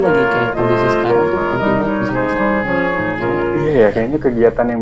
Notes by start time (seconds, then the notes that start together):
0.00 A#3 F4 A#4 C#5
0.52 A3 F4 C5 D#5
1.06 A#3 A#4 C#5
1.34 G#3
1.57 G3 D#4 D#5
1.86 C#5
2.13 G#3 G#4 C5
2.37 G3
2.63 F3 C#4 C#5
2.91 D#4
3.17 C#3 F4 A#4